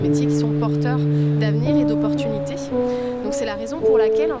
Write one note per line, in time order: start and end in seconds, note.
0.00 1.64 D3
1.65 2.16 D4
2.16 2.70 C#4
2.70 3.24 B3
3.24 3.79 C#4
3.81 4.35 A3